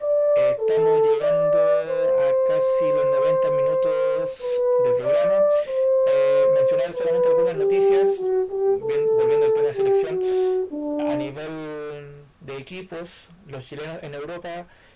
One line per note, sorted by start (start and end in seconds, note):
0.00 0.58 D5
0.58 1.20 A4
1.20 1.83 D5
1.86 4.39 C5
4.40 5.02 B4
5.02 5.66 D5
5.66 6.92 C5
6.93 7.54 B4
7.54 8.16 G4
8.16 8.48 F#4
8.48 8.80 G4
8.81 9.74 A4
9.74 10.05 G4
10.05 10.69 F#4
10.71 11.34 D4